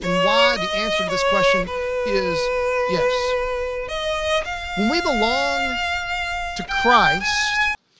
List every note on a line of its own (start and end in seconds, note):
0.02 0.56 C#5
0.56 1.08 D#5
1.08 1.64 C#5
1.66 3.88 B4
3.88 4.44 D#5
4.44 6.67 F5
6.67 7.20 G5
7.20 7.75 G#5